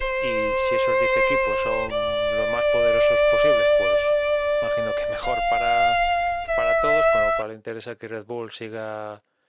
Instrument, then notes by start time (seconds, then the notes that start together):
violin
0.00 C5
1.89 D5
5.22 F5
6.47 E5